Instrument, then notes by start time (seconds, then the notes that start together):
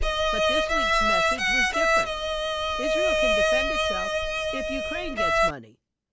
violin
0.02 D#5
0.69 E5
1.38 F#5
1.73 E5
2.05 D#5
5.16 E5